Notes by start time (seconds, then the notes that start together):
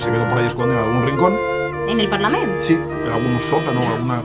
0.00 A#2 D4 F4 A#4
0.57 A#3 F4 A#4 D5
1.13 A3 C5 F5
1.72 A#3 A#4 D5
2.01 G4
2.29 G#4
2.88 D#3 G4 D#5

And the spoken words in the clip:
se quedó por ahí escondido en algún rincón, ¿En el Parlamento? sí, en algún sótano, alguna...